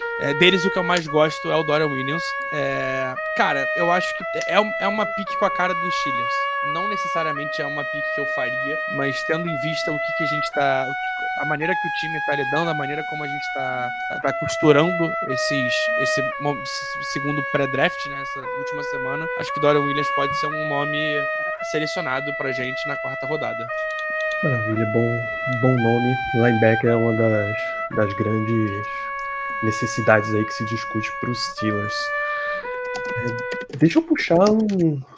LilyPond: \new Staff \with { instrumentName = "trumpet" } { \time 4/4 \tempo 4 = 57 ais'4 cis''2 dis''4 | e''4 cis''2 dis''4~ | dis''4 e''4 fis''4 gis''4 | fis''4. e''4 dis''4 cis''8~ |
cis''4. b'4 cis''4 dis''8~ | dis''8 e''2 dis''4 e''8~ | e''8 g''4 e''4 cis''4.~ | cis''2 d''4 b'4 | }